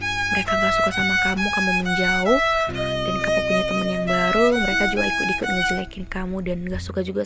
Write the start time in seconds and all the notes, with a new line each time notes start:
0.00 G#5
0.46 E5
0.90 F#5
1.37 G#5
1.85 F#5
2.25 E5
2.74 D#5
4.07 E5
4.52 F#5
4.96 G#5
5.43 F#5